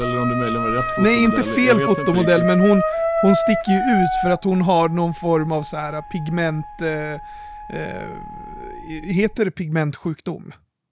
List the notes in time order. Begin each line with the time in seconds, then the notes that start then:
0.00 D#5
1.44 C#5
2.19 D#5
2.90 E5
3.64 F#5
4.34 G#5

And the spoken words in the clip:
Eller om det möjligen var rätt fotomodell. Nej, inte fel fotomodell. Inte men hon, hon sticker ju ut för att hon har någon form av så här pigment... Eh, eh, heter det pigmentsjukdom?